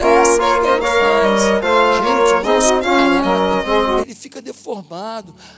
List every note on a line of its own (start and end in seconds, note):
0.00 1.00 A#3
0.00 0.38 C#4
0.00 0.39 F4
0.00 0.40 A#4
0.38 0.78 F4
0.38 0.60 A#4
0.38 0.60 C#5
0.64 0.80 C5
0.64 0.80 D#5
0.80 1.61 A#4
0.80 1.61 C#5
0.80 1.21 F5
1.00 1.20 G#3
1.21 1.61 G3
1.21 1.61 D#5
1.61 2.02 A3
1.61 2.42 F4
1.61 2.02 C5
1.61 2.02 F5
2.03 2.43 A#3
2.03 2.42 A#4
2.03 2.43 C#5
2.42 2.84 C4
2.42 2.83 D#4
2.42 2.62 G#4
2.42 2.81 D#5
2.62 2.81 F#4
2.81 3.64 C#4
2.81 3.23 C#4
2.81 3.22 F4
2.81 3.21 F5
3.22 3.64 F#3
3.22 3.65 A#4
3.22 4.04 D#5
3.64 4.04 G#3
3.64 4.04 C4
3.64 3.85 G#4
3.85 4.04 F#4